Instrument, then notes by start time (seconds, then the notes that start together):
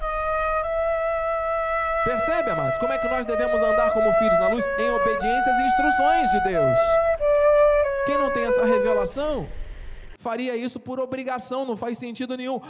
flute
0.00 D#5
0.63 E5
3.24 D#5
3.89 E5
4.57 C#5
5.19 F#5
6.52 E5
7.19 D5
7.83 C#5
8.45 B4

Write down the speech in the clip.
Percebe, amados, como é que nós devemos andar como filhos na luz? Em obediência às instruções de Deus. Quem não tem essa revelação, faria isso por obrigação, não faz sentido nenhum.